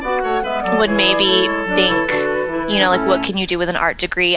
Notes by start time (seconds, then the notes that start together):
0.00 B3 F#4 D5 F#5
0.22 A3 C#5
0.42 G#3 B3 B4 E5
0.61 F#3 A4 D5
0.83 E3 E4 G#4 C#5
1.04 D5
1.22 A3 A4 C#5
1.44 G#3
1.65 F#3 D4 D5
1.85 E3 E4 C#5
2.05 D3 F#4 B4
2.46 E3 E4
2.69 G#4
2.77 D4
2.89 A2 C#4 E4 A4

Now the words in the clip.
would maybe think, you know, like, what can you do with an art degree?